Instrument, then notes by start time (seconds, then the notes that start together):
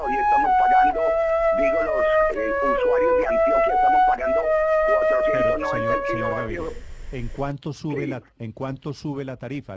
flute
0.00 G#5
0.45 F#5
0.92 E5
1.85 D#5
2.34 C#5
2.77 B4
3.25 E5
3.68 F#5
4.20 E5
4.42 D#5
5.58 C#5